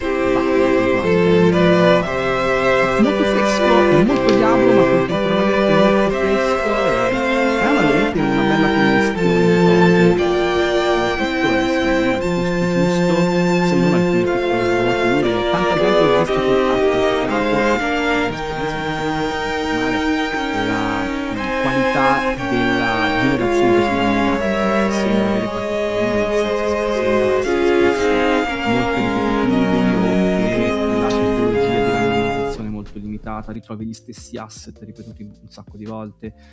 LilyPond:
<<
  \new Staff \with { instrumentName = "violin" } { \time 4/4 \tempo 4 = 59 c''4. d''8 e''4 d''4 | c''4 d''4 e''4 f''4 | g''4 a''4 g''2 | a''2 f''4 d''4 |
dis''4 f''4 g''2~ | g''4 gis''4 g''4 f''4 | e''8 dis''2~ dis''8 f''4~ | f''4 dis''2 f''4 | }
  \new Staff \with { instrumentName = "violin" } { \time 4/4 g'4 a'8 b'8 c''4 b'4 | g'4 b'4 c''2 | ais'4 a'4 d''4 c''4~ | c''2. ais'8 gis'8 |
g'4 c''8 ais'2~ ais'8~ | ais'4 c''4 cis''2~ | cis''2 c''4 gis'4 | ais'2 gis'2 | }
  \new Staff \with { instrumentName = "viola" } { \time 4/4 e'4 f'4 g'4. f'8 | e'4 g'2 c'8 d'8 | e'4 f'2 e'4 | f'1 |
dis'4. d'8 dis'2~ | dis'2 cis'8 dis'8 f'8 cis'8 | ais'4 gis'4. fis'8 f'8 dis'8 | cis'2 c'4 gis4 | }
  \new Staff \with { instrumentName = "cello" } { \time 4/4 c'4 f4 c4 g4 | c4 g4 c'8 ais8 a4 | g4 f4 ais4 c'4 | f2 a4 ais8 b8 |
c'8 ais8 gis8 ais8 dis4 dis'4 | cis'4 c'4 ais4 gis4 | g4 gis2 cis'8 c'8 | ais8 gis8 fis4 gis4 cis4 | }
>>